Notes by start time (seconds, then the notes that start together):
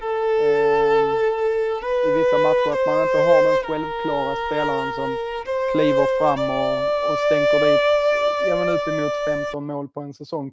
0.00 A4
1.81 B4
2.72 C5
3.63 A#4
5.45 C5
6.36 D5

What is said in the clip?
eh, i vissa matcher. Att man inte har den självklara spelaren som kliver fram och, och stänker dit ja, men uppemot 15 mål på en säsong.